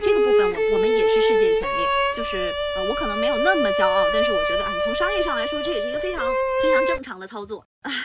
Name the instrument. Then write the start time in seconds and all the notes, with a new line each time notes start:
violin
0.00 G#4
0.56 A4
1.62 C#5
2.14 D5
6.18 C5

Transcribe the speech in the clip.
这个部分我我们也是世界前列。就是啊，我可能没有那么骄傲，但是我觉得啊，从商业上来说，这也是一个非常非常正常的操作啊。